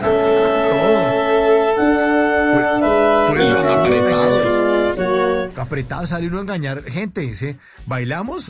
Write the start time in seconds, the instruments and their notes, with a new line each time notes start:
0.00 tuba A3, horn C#4, violin A4, clarinet E5
1.76 horn D4, tuba D4, clarinet F#5
2.80 tuba G#3, violin B4, clarinet E5
3.34 tuba A#3, horn C#4, violin F#4, clarinet F#5
3.63 clarinet E5
3.86 tuba B3, horn B3, clarinet D5
4.42 horn G#3, violin F4
4.96 tuba F#3, horn A#3, violin F#4, clarinet C#5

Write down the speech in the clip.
Todo. Puede, puede Y salir apretados. Apretados, sale uno a engañar gente, dice, ¿bailamos?